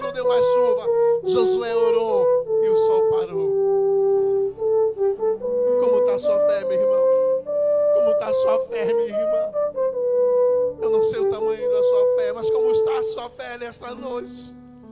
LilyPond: \new Staff \with { instrumentName = "horn" } { \time 4/4 \tempo 4 = 145 cis''8 b'4. ais'4 fis'4 | ais'4 b'4 a'2 | g'2. a'4 | g'8 a'8 b'2 d''4 |
c''2 d''2 | c''4 ais'4 dis''4 d''8 c''8 | b'2 a'4 g'8 a'8 | b'2 a'2 | }